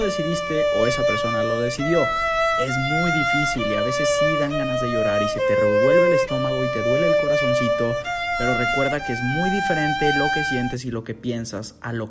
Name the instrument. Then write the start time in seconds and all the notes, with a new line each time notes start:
violin
0.00 D5
1.78 E5
2.67 F5
3.58 D5
4.50 D#5
5.37 C5
6.27 D5
8.04 F5
8.98 G5